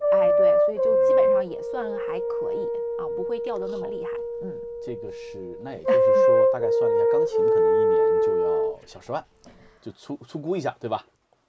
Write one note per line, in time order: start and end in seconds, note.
0.00 0.73 D5
0.75 1.47 C5
1.47 5.84 A#4
5.84 6.57 C5
6.59 7.31 A#4
7.31 8.77 A4